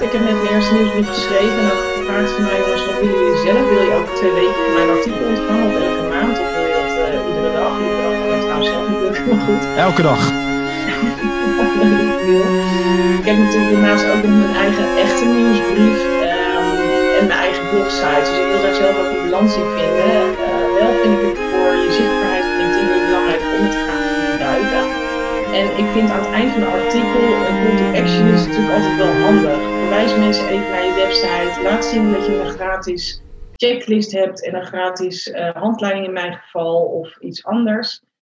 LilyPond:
<<
  \new Staff \with { instrumentName = "violin" } { \time 4/4 \tempo 4 = 59 dis''4 fis''4 dis''4 b'4 | cis''4 dis''4 f''4 dis''4~ | dis''4 f''2 gis''4 | ais''4 gis''8 fis''8 gis''2 |
fis''4 f''2 dis''4 | cis''4 gis''2 g''4~ | g''4 f''2. | g''4 f''2. | }
  \new Staff \with { instrumentName = "violin" } { \time 4/4 b'4 cis''4 b'2 | ais'4 gis'2.~ | gis'2. cis''4~ | cis''4 c''4 cis''4. c''8 |
ais'8 c''8 cis''2 c''4 | ais'4 gis'4 ais'2 | c''2 ais'4. gis'8 | ais'8 g'8 c''4 ais'4. gis'8 | }
  \new Staff \with { instrumentName = "viola" } { \time 4/4 gis'4 fis'2 gis'4 | fis'8 e'8 dis'4 cis'4 c'4~ | c'4 cis'4. dis'16 cis'16 f'4 | fis'8 f'8 dis'4 f'2 |
fis'4 gis'2~ gis'8 fis'8 | f'4 dis'4 f'4 dis'4~ | dis'2 d'4 dis'4~ | dis'2. d'4 | }
  \new Staff \with { instrumentName = "cello" } { \time 4/4 gis4 ais4 b4 gis4 | ais4 c'4 cis'4 gis4~ | gis4 cis2 cis'4 | fis4 gis4 cis'8 c'8 ais8 cis'8 |
dis'4 cis'2 gis4 | ais4 c'4 d'4 dis'8 d'8 | c'8 ais8 gis4 ais8 gis8 g8 f8 | dis4 gis4 ais2 | }
>>